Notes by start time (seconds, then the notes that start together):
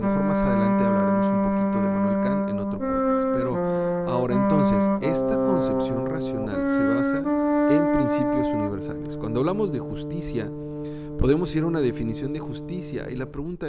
0.00 G3
2.78 C4
3.51 F3
4.29 G3
4.99 C3
6.50 C#4
7.23 D4
8.70 D3